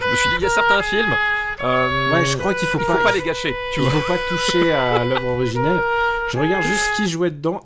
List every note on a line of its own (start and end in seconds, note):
0.00 0.39 B4
0.42 0.78 A#4
0.78 1.57 G#4
1.58 2.36 C#5
2.38 2.77 B4
2.77 3.17 A#4
3.17 5.54 B4
5.54 6.33 A#4
6.35 7.08 G#4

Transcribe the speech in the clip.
Je me suis dit, il y a certains films. euh, Ouais, je crois qu'il faut il pas. faut pas il les gâcher, tu il vois. faut pas toucher à l'œuvre originelle. Je regarde juste qui jouait dedans.